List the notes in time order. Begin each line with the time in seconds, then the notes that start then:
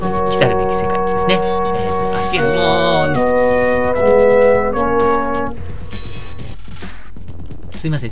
0.00 F#3 F#4 A#4 C#5
2.36 A#3 C#5 F#5
3.13 B3 B4 D#5
3.94 B3 E5
4.00 G#3
4.72 A#3 C#4 A#4 C#5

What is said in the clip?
来たるべき世界ですね。えっ、ー、と、あ、違う、もう、すいません。